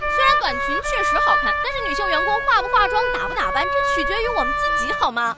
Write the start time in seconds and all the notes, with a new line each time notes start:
0.00 D5
0.43 C#5
0.82 D5
1.68 C#5
2.56 B4
3.38 C#5
4.22 D5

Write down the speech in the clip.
虽然短裙确实好看，但是女性员工化不化妆、打不打扮，这取决于我们自己，好吗？